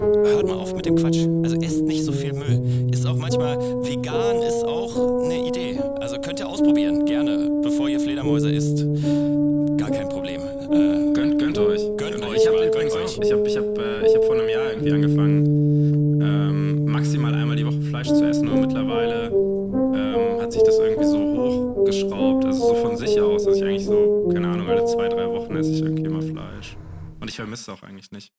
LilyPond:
\new Staff \with { instrumentName = "tuba" } { \time 4/4 \tempo 4 = 73 gis8 fis8 e4 dis8 cis8 b,4 | b4 ais4 b4 cis'4 | d'2 d4 d'4 | cis'4 d'4 gis4 a4 |
gis4 a4 d2~ | d2 d'8 c'8 ais8 g8 | c'8 ais8 a8 d'8 b8 g8 c'8 ais8 | gis8 g8 gis8 f8 ais4 dis4 | }